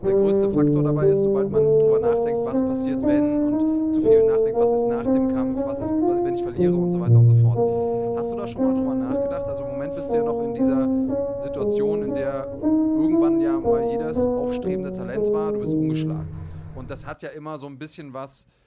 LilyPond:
\new Staff \with { instrumentName = "tuba" } { \time 4/4 \tempo 4 = 119 g4 d4 g4 a4 | ais4 c'4 d'4 dis'4 | a4 ais4 c'4 cis'8 dis'8 | f'4 f4 ais,4 ais4~ |
ais4 c'4 cis'2 | ais4 c'4 cis'4 gis4 | cis'4 dis'4 e'4 ais4 | b4 fis4 gis4 dis4 | }